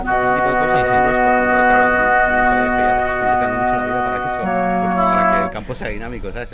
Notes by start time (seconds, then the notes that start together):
0.00 B3 F#4
0.06 B2 D#5
4.41 F#3 A#3 C#5
4.95 E4